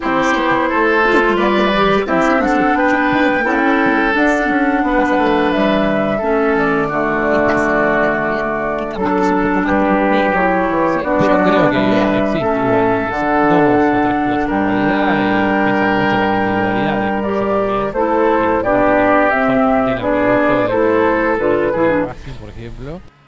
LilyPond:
<<
  \new Staff \with { instrumentName = "flute" } { \time 4/4 \tempo 4 = 87 c''2 d''4 e''8 fis''8 | g''2 fis''2 | e''4. d''2~ d''8~ | d''4 a'4 b'4 cis''4 |
d''4 e''2 fis''4~ | fis''4 g''2.~ | g''4 d''4 c''4 d''4 | e''4 d''4 c''4 b'4 | }
  \new Staff \with { instrumentName = "oboe" } { \time 4/4 g'4 a'4 b'4 g'8 a'8 | b'4 a'2 b'4~ | b'4 a'4 fis'2~ | fis'4 a'4 g'2 |
fis'4 b'4 a'2~ | a'4 ais'2.~ | ais'2 a'4 g'4~ | g'4 gis'4 a'4. gis'8 | }
  \new Staff \with { instrumentName = "clarinet" } { \time 4/4 e'4. f'4 g'8 e'8 d'8~ | d'4 e'4 d'2~ | d'4 cis'4 a2~ | a4 d'2 e'4 |
d'2 cis'4 d'4~ | d'1~ | d'4 g'4 e'4 d'4 | c'4 d'4 e'4 f'8 e'16 d'16 | }
  \new Staff \with { instrumentName = "bassoon" } { \time 4/4 c'8 b8 a4 g4 c'4 | b4 cis'4 d'8 cis'8 b8 a8 | g4 a4 d2~ | d4 fis4 g4 fis8 e8 |
b8 fis16 b16 g4 a4 d4~ | d4 g2.~ | g2 a4 b4 | c'4 b4 a4 d8 e8 | }
>>